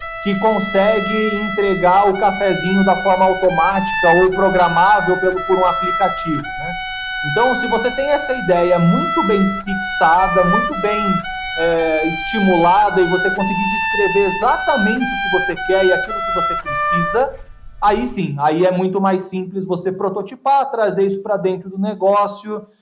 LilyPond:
\new Staff \with { instrumentName = "oboe" } { \time 4/4 \tempo 4 = 112 e''1 | fis''2~ fis''8 g''8 a''4 | fis''2 e''2 | fis''1 |
e''2 fis''4 d''4 | e''4 fis''4 g''2 | fis''4 a''2 fis''4 | g''4 fis''4 e''4 d''4 | }